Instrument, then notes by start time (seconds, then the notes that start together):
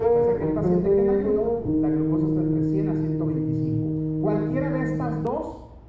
tuba
0.00 A#3
0.40 D#3
0.62 F3
0.83 G3
1.23 G#3
1.42 A#3
1.64 D#3